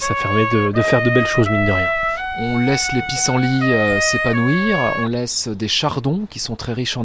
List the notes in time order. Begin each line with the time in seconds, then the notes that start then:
0.00 C#5
0.73 D#5
1.45 E5
2.17 F#5
3.60 D#5
4.33 C#5